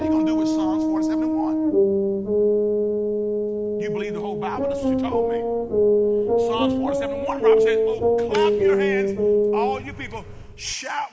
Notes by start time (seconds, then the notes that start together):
0.00 D#4
1.71 G3
2.25 G#3
4.57 C#4
4.82 C4
5.11 A#3
5.70 G#3
6.28 A#3
6.58 C4
6.84 C#4
7.40 A3
8.01 A#3
8.29 G#3
8.58 G3
9.16 G#3